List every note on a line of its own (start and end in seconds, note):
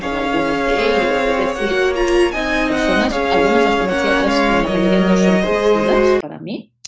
0.00 0.78 C#4
0.00 1.57 G#4
0.00 2.33 C#5
0.00 1.54 F5
0.78 1.56 C4
1.54 2.33 A#3
1.54 1.95 F#4
1.54 1.93 F#5
1.95 2.32 F4
1.95 2.31 A#5
2.31 3.12 C4
2.31 3.10 D#4
2.31 3.11 D#5
2.31 2.70 G#5
2.71 3.10 F#5
3.10 3.88 C#4
3.10 3.88 G#4
3.10 5.41 C#5
3.10 3.88 F5
3.88 4.25 A#3
3.88 4.67 C#4
3.88 4.26 F#5
4.25 4.64 G#3
4.25 4.65 F5
4.65 5.46 F#3
4.65 5.42 A#4
4.65 6.20 D#5
5.41 6.20 G#3
5.41 5.81 G#4
5.41 6.19 C5
5.84 6.20 F#4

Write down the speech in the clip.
con algunos de ellos, es decir, personas, algunas las conocía, otras, la mayoría no son conocidas para mí,